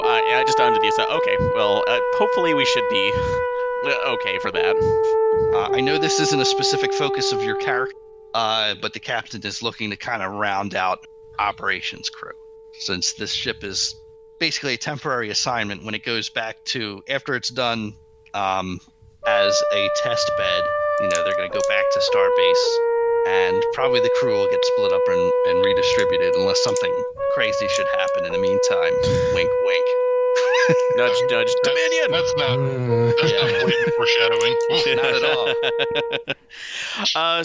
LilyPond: \new Staff \with { instrumentName = "horn" } { \time 4/4 \tempo 4 = 53 a'4 b'2. | a'4 g'2 a'4~ | a'1~ | a'1~ |
a'4 d''2 cis''8 b'8 | ais'4 b'2. | cis''4 b'2.~ | b'4 ais'2. | }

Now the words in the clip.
uh, I just under the so okay. Well, uh, hopefully we should be uh, okay for that. Uh, I know this isn't a specific focus of your character, uh, but the captain is looking to kind of round out operations crew. Since this ship is basically a temporary assignment, when it goes back to after it's done um, as a test bed, you know they're going to go back to Starbase, and probably the crew will get split up and, and redistributed unless something crazy should happen in the meantime. wink, wink. Nudge, nudge, That's- Dominion. That's not. Mm, That's Yeah. not blatant foreshadowing. Not at all. uh,